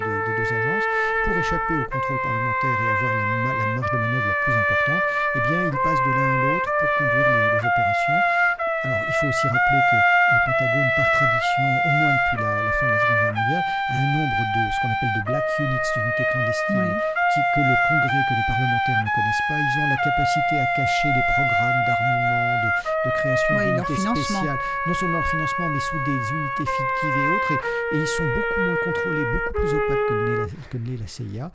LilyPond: \new Staff \with { instrumentName = "trumpet" } { \time 4/4 \tempo 4 = 63 a'2 c''2 | d''2 c''4 d''4 | f''4 e''4 f''4 e''4 | f''4 d''4 g''2 |
dis''2 f''4 g''4 | gis''4 f''2. | dis''4 cis''2. | c''4 ais'2 gis'4 | }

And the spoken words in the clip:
deux, des deux agences. Pour échapper au contrôle parlementaire et avoir la, ma- la marge de manœuvre la plus importante, eh bien, ils passent de l'un à l'autre pour conduire les, les opérations. Alors, il faut aussi rappeler que le Pentagone, par tradition, au moins depuis la, la fin de la Seconde Guerre mondiale, a un nombre de ce qu'on appelle de black units, d'unités clandestines, Oui. qui- que le Congrès, que les parlementaires ne connaissent pas. Ils ont la capacité à cacher les programmes d'armement, de, de création leur d'unités spéciales. Non seulement leur financement, mais sous des unités fictives et autres. Et, et ils sont beaucoup moins contrôlés, beaucoup plus opaques que le l'est la, ne la CIA.